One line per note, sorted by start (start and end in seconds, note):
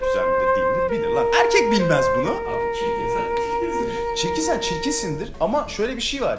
0.00 0.89 C5
0.89 1.79 A#4
1.79 2.24 C5
2.24 5.31 A#4